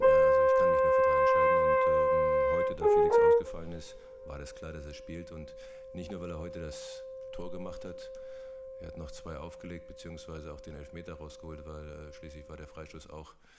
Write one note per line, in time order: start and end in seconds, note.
0.00 2.76 C5
2.81 3.10 G#4
3.10 3.44 A#4
3.44 13.10 C5